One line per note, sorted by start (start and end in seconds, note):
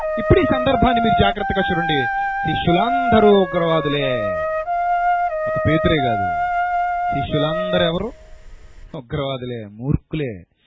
0.00 0.66 D#5
0.68 1.34 F5
1.37 2.65 G5
2.65 3.31 F5
3.31 3.97 C#5
3.98 4.64 D#5
4.65 5.29 F5
5.29 5.95 D#5
5.96 7.28 F5
7.28 7.94 D#5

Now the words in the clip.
ఇప్పుడు ఈ సందర్భాన్ని మీరు జాగ్రత్తగా చూడండి. శిష్యులందరూ ఉగ్రవాదులే. ఒక పేతురే కాదు. శిష్యులందరూ ఎవరు? ఉగ్రవాదులే మూర్ఖులే.